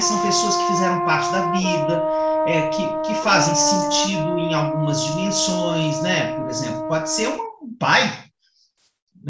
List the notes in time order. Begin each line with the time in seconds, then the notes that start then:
0.00 F4
1.62 D#4
3.30 D4
4.10 D#4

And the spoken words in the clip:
São pessoas que fizeram parte da vida, é, que, que fazem sentido em algumas dimensões, né? Por exemplo, pode ser um pai,